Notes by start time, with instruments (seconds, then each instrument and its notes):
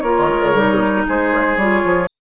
0.00 bassoon A#3, clarinet F4, oboe A#4, flute C#5
0.28 bassoon G#3
0.54 bassoon G3, clarinet D#4
1.07 bassoon G#3, oboe G#4, flute C5
1.56 bassoon G3, clarinet F4, flute C#5
1.84 bassoon F3